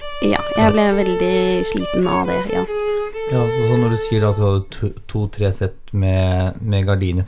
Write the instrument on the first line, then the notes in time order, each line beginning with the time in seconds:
violin
0.00 D5
0.90 A4
1.79 D5
2.03 C#5
2.24 B4
2.47 A4
2.68 G#4
3.13 A4